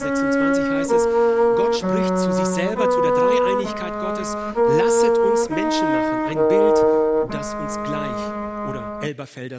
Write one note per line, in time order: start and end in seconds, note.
0.00 0.88 C#4
0.88 1.79 A#3
1.81 2.72 F#3
2.75 3.63 B3
3.63 4.54 G#3
4.54 5.45 A#3
5.49 6.34 D#4
6.34 7.25 D#3
7.29 9.08 G#3